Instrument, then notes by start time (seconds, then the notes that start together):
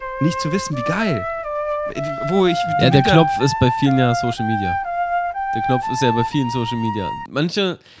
flute
0.00 C5
0.72 D5
0.97 E5
1.43 D5
1.94 E5
2.43 F5
2.90 G5
3.38 A5
3.86 F5
4.37 G5
4.84 F5
5.33 G5
5.81 A5
6.30 A#5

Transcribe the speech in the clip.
nicht zu wissen, wie geil. Wo ich. Ja, der Knopf ist bei vielen ja Social Media. Der Knopf ist ja bei vielen Social Media. Manche,